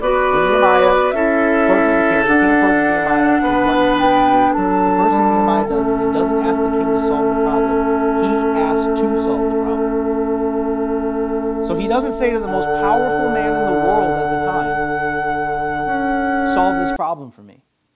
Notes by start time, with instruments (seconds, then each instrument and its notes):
0.00 bassoon B3, clarinet F#4, oboe B4, flute D5
1.11 bassoon C#4, clarinet E4, oboe A4, flute E5
2.25 clarinet D4, bassoon D4, flute F#5
3.42 bassoon B3, oboe B4
3.97 flute G5
4.51 bassoon F#3, oboe A4, flute A5
5.09 bassoon G3
5.65 bassoon A3, clarinet C#4, flute E5
12.44 bassoon D3, clarinet D4, flute F#5
15.85 bassoon C#4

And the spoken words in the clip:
When Nehemiah approaches the king, or the king approaches Nehemiah, says, "What does he need to do?" The first thing Nehemiah does is he doesn't ask the king to solve the problem. He asks to solve the problem. So he doesn't say to the most powerful man in the world at the time, "Solve this problem for me."